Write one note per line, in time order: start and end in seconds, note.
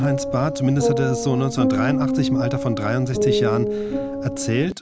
0.00 0.78 C#4
0.78 1.56 A#3
1.57 2.34 C4
2.34 3.12 C#4
3.13 3.90 G#3
3.90 4.68 C#4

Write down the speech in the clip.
Heinz Barth. Zumindest hat er es so 1983 im Alter von 63 Jahren erzählt